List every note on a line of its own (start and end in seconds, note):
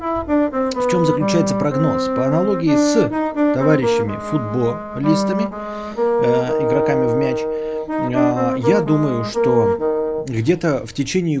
0.00 0.24 E4
0.27 0.51 D4
0.51 0.73 C4
0.73 1.19 B3
1.19 1.66 G3
1.69 2.65 C4
2.65 3.10 D4
3.10 3.34 D#4
3.34 3.58 D4
3.59 3.81 C4
3.81 4.05 A#3
4.06 5.02 G#3
5.02 5.50 G3
5.50 5.95 G#3
5.95 6.43 A#3
6.46 7.87 D#3
7.87 8.10 D#4
8.13 8.34 D4
8.34 8.58 C4
8.62 8.84 A#3
8.84 9.32 G#3
9.33 9.77 A#3
9.77 10.25 D#3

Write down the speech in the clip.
В чем заключается прогноз? По аналогии с товарищами футболистами, э, игроками в мяч, э, я думаю, что где-то в течение